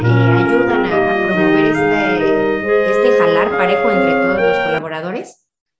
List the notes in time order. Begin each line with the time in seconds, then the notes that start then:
0.00 A#2 C#4 F4 A#4
0.44 A#3
0.67 G#3 C4
0.88 G3 A#3 D#4 D#5
1.13 F4
1.34 D#3 D#4 G4
1.72 G#3 G#4 F5
2.18 G3 A#4 D#5
2.60 G#3 G#4 C5
3.49 C#4 C#5 F5
3.92 C4
4.37 A#3 A#4 G5